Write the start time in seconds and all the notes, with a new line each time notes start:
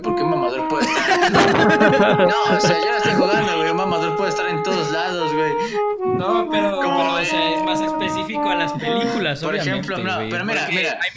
0.00 F4
0.52 D#4
1.05 F4
1.29 G4
1.53 G#4
5.18 A#4
5.70 G#4
5.95 F#4
6.22 F4
6.45 D#4
6.71 C#4
7.25 D#4
8.30 D4
8.78 A#3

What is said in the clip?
Porque un mamador puede estar. no, o sea, yo la estoy jugando, güey. Un mamador puede estar en todos lados, güey. No, pero, Como, pero o sea, es más específico a las películas, Por ejemplo, no, pero mira, mira,